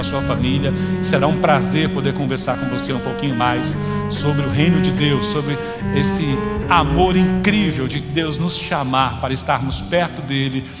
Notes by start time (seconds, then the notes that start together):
0.00 C#4
0.40 F#3
2.46 C#4
2.90 A#3
3.29 D#4
3.74 G#3
4.19 C#4
4.56 F#3
4.99 G#3
5.38 A#3
5.80 G3
6.21 G#3
6.63 C#3
7.04 F#3
7.47 D#3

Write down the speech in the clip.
a sua família. Será um prazer poder conversar com você um pouquinho mais sobre o reino de Deus, sobre esse amor incrível de Deus nos chamar para estarmos perto dele